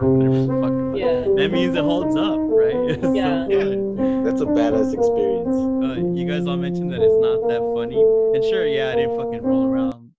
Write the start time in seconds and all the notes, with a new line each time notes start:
0.00 C3
0.48 C4
1.02 B3
1.24 G3
1.52 C4
1.75 D4
2.00 D#4
2.49 A3
2.71 B3
3.01 C4
3.47 G3
3.97 C4
4.45 D4
4.71 C4
4.97 A#3
5.44 C4
5.95 F3
6.97 A3
7.41 A#3
7.93 A3
8.92 A#3
9.43 C4